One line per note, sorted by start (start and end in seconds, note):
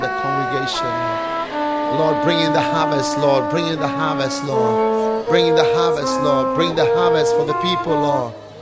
0.00 0.74 F#4
0.74 1.49 E4
1.49 3.74 D4
3.74 4.49 C#4
4.49 5.24 A3
5.24 5.99 A#3
5.99 6.74 C4
6.76 7.48 A#3
7.48 7.85 F4
7.86 8.23 D4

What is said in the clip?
the congregation. Lord, bring in the harvest, Lord. Bring in the harvest, Lord. Bring in the harvest, Lord. Bring the harvest for the people, Lord.